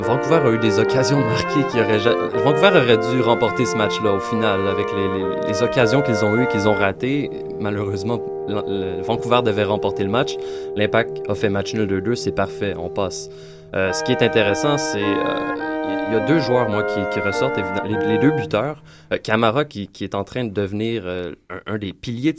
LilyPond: <<
  \new Staff \with { instrumentName = "trumpet" } { \time 4/4 \tempo 4 = 104 ais'2 c''4 d''4 | dis''4 f''2 d''4~ | d''4 dis''4 f''2 | dis''1~ |
dis''1~ | dis''1 | g''2 gis''4 g''4~ | g''4 f''2 g''4 | }
  \new Staff \with { instrumentName = "horn" } { \time 4/4 f'4 g'4 a'8 g'8 f'4 | g'4 f'4 a'4 ais'4~ | ais'2 c''4 ais'8 gis'8 | g'1~ |
g'1~ | g'1 | ais'1 | c''2 ais'2 | }
  \new Staff \with { instrumentName = "trombone" } { \time 4/4 d'4. dis'4 f'8 d'8 c'8 | ais4 c'4 f'2~ | f'4 dis'2 d'4 | ais1~ |
ais1~ | ais1 | dis'2 f'4 dis'4~ | dis'2 d'4 ais4 | }
  \new Staff \with { instrumentName = "tuba" } { \time 4/4 ais8 a8 g4 f4 ais8 a8 | g4 a4 f4 ais4 | gis4 g4 a4 ais4 | dis1~ |
dis1~ | dis1~ | dis4 dis'4 d'4 dis'8 d'8 | c'8 ais8 gis4 ais4 dis4 | }
>>